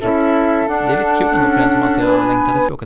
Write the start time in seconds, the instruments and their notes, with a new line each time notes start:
0.00 bassoon C#4, clarinet E4, flute A4 E5
0.67 clarinet D4, bassoon D4, flute F#5
1.34 bassoon C#4
2.00 bassoon B3, flute B4
2.06 flute G#5